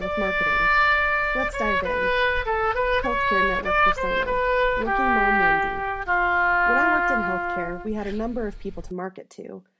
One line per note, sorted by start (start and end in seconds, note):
0.00 1.52 D5
1.52 1.83 C#5
1.84 2.45 B4
2.45 2.74 A4
2.74 3.02 B4
3.02 3.63 C#5
3.64 3.94 D5
3.96 4.25 C5
4.25 4.85 B4
4.85 6.06 G4
6.06 7.88 F4